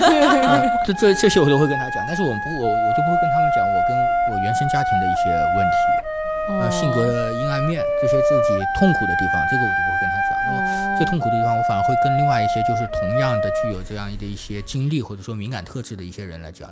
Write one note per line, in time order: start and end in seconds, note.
0.00 0.86 F5
0.92 2.61 G#5
2.61 4.30 F5
4.30 5.15 F#5
5.15 6.01 F5
6.02 7.73 D#5
7.75 8.59 D5
8.59 11.16 G5
11.19 12.87 F5
12.87 13.73 D#5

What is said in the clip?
呃 这这这些我都会跟他讲，但是我们不，我我就不会跟他们讲我跟我原生家庭的一些问题，哦呃，性格的阴暗面，这些自己痛苦的地方，这个我就不会跟他讲。那么哦最痛苦的地方，我反而会跟另外一些就是同样的具有这样的一些经历或者说敏感特质的一些人来讲。